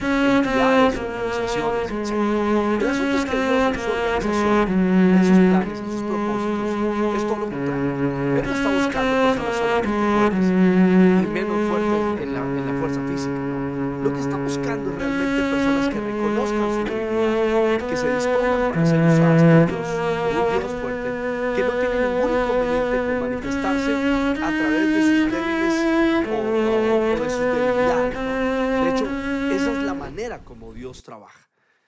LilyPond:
\new Staff \with { instrumentName = "cello" } { \time 4/4 \tempo 4 = 64 cis'8 c'8 ais4 gis4 cis'8 c'8 | ais8 gis8 fis4 gis2 | cis4 cis'8 c'8 ais8 gis8 fis4 | gis4 cis2. |
cis'4 gis4 a4 b4 | e4 ais4 b2~ | b4 cis'4 dis'4 e'4 | a4 b4 c'4 cis'4 | }